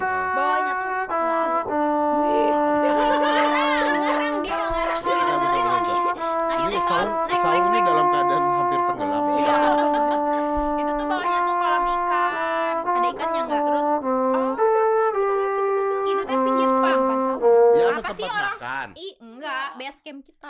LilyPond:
\new Staff \with { instrumentName = "trombone" } { \time 4/4 \tempo 4 = 107 fis'2 e'4 d'4~ | d'1 | e'4 f'2 e'4 | f'8 e'8 f'2. |
d'1 | f'2 e'4 f'8 e'8 | d'4 c'4 a'4 g'4~ | g'4 c'2 ais4 | }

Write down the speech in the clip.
Ah. Bawahnya tuh laut. Ngarang dia mah ngarang didengerin lagi. Ayo Ini next saung. Next, saung next, ini next. dalam keadaan hampir tenggelam. Iya. itu tuh bawahnya tuh kolam ikan. Ada ikannya enggak? Terus ada kemarin kita lihat kecil-kecil. Itu teh pinggir eh, bukan sawah ya. Ya apa, Apa sih tempat orang- makan? Ih, enggak, base camp kita.